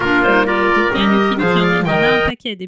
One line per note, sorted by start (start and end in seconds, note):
0.00 0.90 A#3
0.00 0.27 D4
0.00 0.46 F4
0.00 0.22 A#4
0.23 0.45 D#4
0.23 0.46 C5
0.45 0.92 F4
0.45 1.38 A#4
0.45 0.92 D5
0.92 1.40 G3
0.92 1.38 G4
0.92 1.39 D#5
1.38 1.86 F3
1.38 1.84 G#4
1.38 1.62 C5
1.38 1.84 F5
1.62 1.85 D5
1.84 2.31 D#3
1.84 2.31 A#4
1.84 2.31 D#5
1.84 2.31 G5